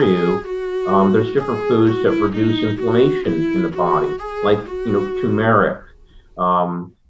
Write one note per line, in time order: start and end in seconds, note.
0.00 0.44 G#4
0.44 1.37 F#4
1.39 1.85 G#4
1.87 2.07 F#4
2.07 2.31 E4
2.32 2.77 D#4
2.77 3.23 F#4
3.25 3.72 E4
3.73 4.19 F#4
4.19 4.65 G#4
4.66 5.59 F#4